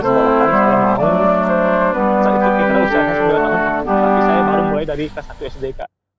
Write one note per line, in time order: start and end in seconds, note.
0.00 0.48 A3
0.00 0.49 C4
0.00 0.99 E4
0.00 0.97 C5
0.49 0.98 G3
0.49 0.97 B3
0.97 1.94 F#3
0.97 1.92 A3
0.97 2.39 D4
0.97 1.44 D5
1.48 1.92 C5
1.92 2.90 G3
1.92 2.64 B3
1.92 2.88 B4
2.39 3.34 G4
2.64 2.88 C4
2.89 3.86 D3
2.89 3.35 D4
2.89 3.84 A4
3.34 3.82 A3
3.34 3.82 F#4
3.82 4.82 G3
3.82 4.78 B3
3.82 4.81 D4
3.82 4.80 G4